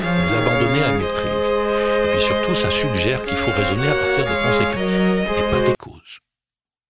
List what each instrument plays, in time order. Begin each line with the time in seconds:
0.00 cello F3, viola G#4, violin C#5 F5
0.27 cello D#3
0.53 cello C#3
0.99 cello G#3, violin C5 D#5
3.25 cello C#4, violin C#5 F5
3.51 cello C4
3.75 cello A#3, viola F#4, violin F#5
4.24 cello G#3, viola G#4, violin F5
4.74 cello F#3, viola A#4, violin D#5
5.25 cello G#3, viola G#4, violin C5
5.53 viola F#4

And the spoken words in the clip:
vous abandonnez la maîtrise. Et puis surtout, ça suggère qu'il faut raisonner à partir des conséquences et pas des causes.